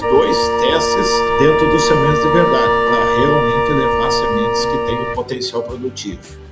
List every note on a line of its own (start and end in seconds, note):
0.00 5.17 A#3
0.00 5.17 F4
0.00 5.17 D5
0.00 5.16 A#5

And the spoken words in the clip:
dois testes dentro dos sementes de verdade, para realmente levar sementes que têm potencial produtivo.